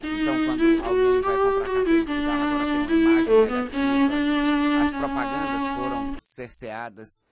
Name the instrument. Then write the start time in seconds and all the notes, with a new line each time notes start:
viola
0.03 D#4
0.58 E4
0.86 F#4
1.22 G4
1.66 F#4
1.85 E4
2.06 D4
2.88 E4
3.27 A3
3.48 B3
3.73 C#4
4.09 D4
4.91 C#4